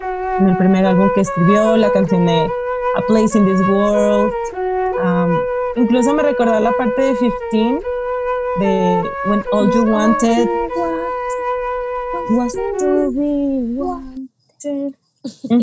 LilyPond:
\new Staff \with { instrumentName = "flute" } { \time 4/4 \tempo 4 = 146 fis'2 b'4 cis''4 | b'4 ais'4 b'2 | cis''4. b'4 ais'8 fis'4 | b'2 ais'4 b'4~ |
b'2 ais'4 b'4~ | b'4 a'4 cis''4 b'4 | cis''4 ais'4 b'2~ | b'2~ b'8 ais'8 fis'4 | }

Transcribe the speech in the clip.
en el primer álbum que escribió, la canción de A Place in This World. um, incluso me recordó la parte de 15 de When All You Wanted was to be wanted.